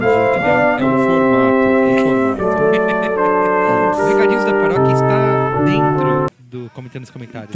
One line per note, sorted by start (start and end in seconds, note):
0.00 0.40 A3
0.00 0.41 E4
0.00 0.41 C5
0.00 0.79 F5
0.41 0.77 B3
0.41 0.80 D4
0.41 0.80 D5
0.77 2.35 C4
0.77 2.37 C4
0.77 2.38 G4
0.77 2.38 E5
2.37 3.96 F#3
2.37 3.14 A3
2.37 3.96 A4
2.37 3.16 D5
3.14 4.72 D4
3.14 3.95 C5
3.96 4.74 G3
3.96 5.53 G4
3.96 4.75 A#4
4.72 5.53 C3
4.72 5.51 D#4
4.72 6.28 A4
5.53 6.28 D3
5.53 5.93 D4
5.53 6.28 F#4
5.93 6.28 C4